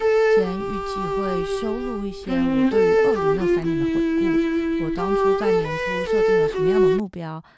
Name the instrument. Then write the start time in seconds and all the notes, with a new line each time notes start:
viola
0.00 A4
0.43 G4
2.27 C4
2.71 A4
3.15 G4
3.40 F4
3.63 E4
4.97 G4
5.42 A4
5.64 B4
6.06 A4
6.54 F#4